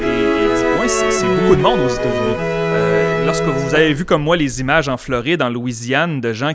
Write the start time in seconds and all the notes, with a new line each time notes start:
0.00 C#4 E4 G#4 E5
0.42 B3
0.80 A3 F#4 C#5
1.19 F#3 B4
1.35 A4
1.59 B3 B4 D#5
1.96 B2 G#4
2.18 A4
2.35 E3 G#4 E5